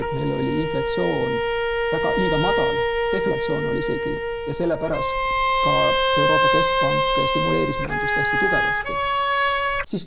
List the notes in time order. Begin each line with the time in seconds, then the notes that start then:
0.00 A#4
4.92 C5
7.89 G#4
8.84 C#5